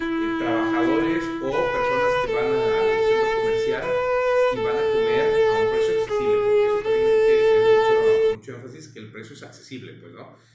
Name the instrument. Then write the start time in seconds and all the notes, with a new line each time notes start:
violin
0.00 E4
1.51 B4
2.26 A4
3.82 B4
4.55 A4
6.08 G#4
6.84 A4